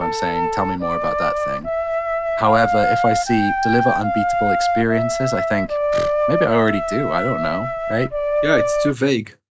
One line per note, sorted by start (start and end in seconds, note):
0.00 0.78 A4
0.79 1.60 D5
1.63 2.43 E5
2.43 3.24 F5
3.25 4.02 G5
4.02 4.83 F5
4.86 5.68 E5
5.68 6.47 D5
6.47 8.09 E5
8.10 8.91 D5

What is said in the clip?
I'm saying, tell me more about that thing. However, if I see deliver unbeatable experiences, I think maybe I already do. I don't know, right? Yeah, it's too vague.